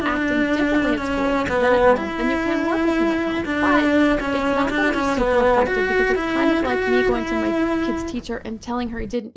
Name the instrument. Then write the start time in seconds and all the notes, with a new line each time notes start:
cello
0.00 D4
0.97 C#4
1.49 B3
1.96 E4
3.45 D4
4.20 C#4
4.70 D4
4.94 C#4
5.17 B3
5.66 F#4
6.15 E4
6.65 F#4
7.12 E4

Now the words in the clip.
acting differently at school than at home, then you can work with him at home. But it's not going to be super effective because it's kind of like me going to my kid's teacher and telling her he didn't